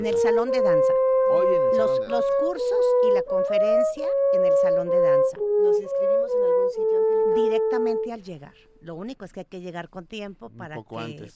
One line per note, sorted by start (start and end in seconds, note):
0.00 0.46 A#4
0.46 2.07 C5
2.07 2.53 C#5
2.55 3.25 B4
3.26 3.47 C#5
3.47 3.94 D#5
3.96 4.85 C#5
4.85 5.31 C5
5.36 5.82 G#4
5.83 6.27 C#5
6.27 6.74 B4
6.74 8.13 A4